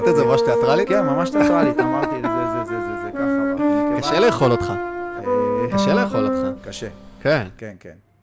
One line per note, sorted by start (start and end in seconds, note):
0.00 0.86 A#3
0.86 1.30 C4
1.31 1.75 D4
1.75 2.19 D#4
2.22 2.66 E4
2.66 3.11 F4
3.13 3.56 C#4
3.56 4.01 D4
4.04 4.37 E4
4.37 5.23 F4
5.23 5.68 B3
5.70 6.10 G3
6.10 6.54 C4